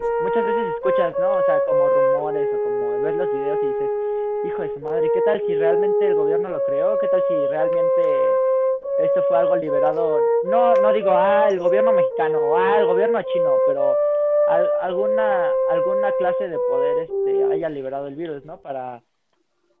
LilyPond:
\new Staff \with { instrumentName = "horn" } { \time 4/4 \tempo 4 = 109 ais'4. c''8 cis''4 c''4 | gis'1~ | gis'8. ais'4 gis'2 cis''16~ | cis''4.~ cis''16 c''2~ c''16 |
cis''4. c''8 ais'4 c''4 | d''4 c''4 ais'2 | c''4 d''2 c''4~ | c''2 b'4 g'4 | }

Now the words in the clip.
muchas veces escuchas, ¿no? O sea, como rumores o como ves los videos y dices, hijo de su madre, ¿qué tal si realmente el gobierno lo creó? ¿Qué tal si realmente esto fue algo liberado? No, no digo, ah, el gobierno mexicano o ah, el gobierno chino, pero alguna, alguna clase de poder este, haya liberado el virus, ¿no? Para,